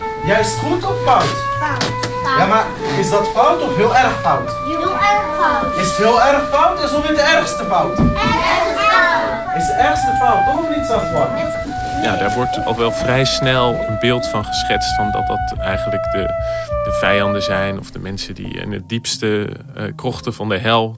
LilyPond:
\new Staff \with { instrumentName = "flute" } { \time 4/4 \tempo 4 = 108 a'4. b'8 cis''4 b'4~ | b'4 a'4 b'4 cis''4 | d''1~ | d''2. e''4~ |
e''4 fis''4 g''4 e''4~ | e''4 fis''2 e''4~ | e''2 fis''2 | e''2 d''2 | }